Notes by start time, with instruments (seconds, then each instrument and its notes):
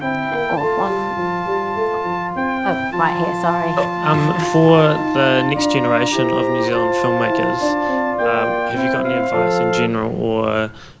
0.00 tuba C4, trombone E4, horn C5, trumpet G5
0.31 tuba A#3
0.57 tuba A3, trombone F4, trumpet A5
0.87 tuba G3
1.16 tuba F3
1.46 tuba G3
1.75 tuba A3
2.04 tuba F3
2.35 tuba C4, trumpet G5
2.63 trombone E4
2.92 tuba F3, trombone F4, trumpet A5
4.40 tuba F4
4.96 tuba D#4
5.53 tuba D4, horn D5, trumpet A#5
6.11 tuba E4, trombone G4, horn C5
6.69 trombone F4, tuba F4, trumpet A5
7.27 tuba E4
7.59 tuba D4, horn D5
7.87 tuba C4
8.17 tuba A#3, trumpet G5
8.73 tuba C4, trombone E4, horn C5
9.03 trumpet F5
9.32 tuba F3, trombone A4